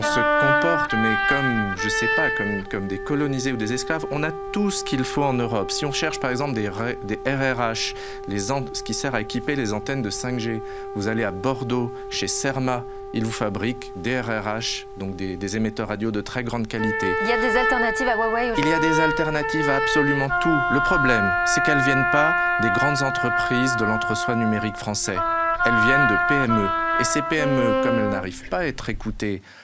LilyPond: \new Staff \with { instrumentName = "oboe" } { \time 4/4 \tempo 4 = 68 d'4 g'4 a'4 g'4~ | g'1~ | g'1~ | g'1~ |
g'2. a'4~ | a'4 ais'4 a'4 f'4~ | f'1~ | f'8 e'8 f'4 e'4 c'4 | }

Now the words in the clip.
On se comporte, mais comme, je sais pas, comme, comme des colonisés ou des esclaves. On a tout ce qu'il faut en Europe. Si on cherche, par exemple, des, des RRH, ce qui sert à équiper les antennes de 5G. Vous allez à Bordeaux, chez Cerma, ils vous fabriquent des RRH, donc des, émetteurs radio de très grande qualité. Il y a des alternatives à Huawei Il y a des alternatives à absolument tout. Le problème, c'est qu'elles ne viennent pas des grandes entreprises de l'entre-soi numérique français. Elles viennent de PME. Et ces PME, comme elles n'arrivent pas à être écoutées